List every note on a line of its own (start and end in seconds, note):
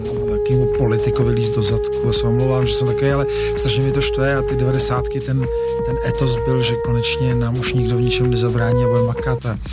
0.00 5.36 G#4
5.36 7.50 A#4
7.51 8.57 F#4
8.57 9.11 B4
9.14 9.38 A#4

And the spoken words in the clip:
nějakému politikovi líst do zadku a se omlouvám, že jsem takový, ale strašně mi to štve a ty devadesátky, ten, ten etos byl, že konečně nám už nikdo v ničem nezabrání a bude makat a